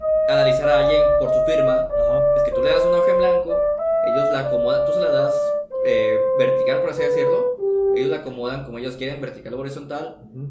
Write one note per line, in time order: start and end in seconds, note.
0.00 0.62 D#5
0.62 1.25 D5
1.25 1.88 D#5
1.89 2.51 D5
2.51 3.46 C5
3.48 3.78 D5
3.78 4.41 E5
4.42 5.69 D5
5.70 6.95 C5
6.95 7.58 B4
7.58 8.21 G4